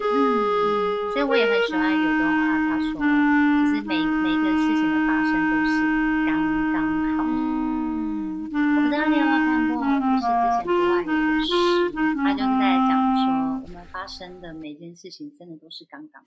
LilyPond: \new Staff \with { instrumentName = "clarinet" } { \time 4/4 \tempo 4 = 141 gis'2. ais'4 | dis'2. d'4~ | d'4 dis'2.~ | dis'1~ |
dis'1 | d'4 dis'2 cis'8 c'8 | ais4 f'4 dis'4 f'4 | dis'8 cis'8 c'2. | }